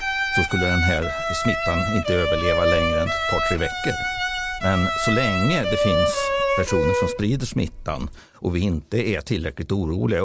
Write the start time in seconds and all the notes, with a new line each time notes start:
0.00 G5
0.49 F#5
1.02 E5
2.04 D5
3.06 E5
3.58 F#5
4.60 E5
5.63 D5
6.14 C#5
6.67 B4